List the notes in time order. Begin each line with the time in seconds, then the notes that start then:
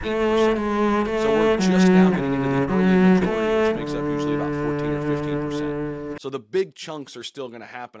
0.03 A3
0.56 G#3
1.06 A3
1.59 F#3
2.17 C#3
2.68 F#3
3.24 A3
3.75 D3